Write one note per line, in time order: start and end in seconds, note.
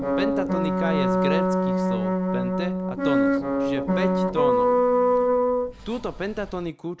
0.00 0.45 C#3
0.48 2.96 F#3
2.96 3.39 C#4
3.39 3.84 C#3
3.86 4.31 F#3
4.33 5.69 B3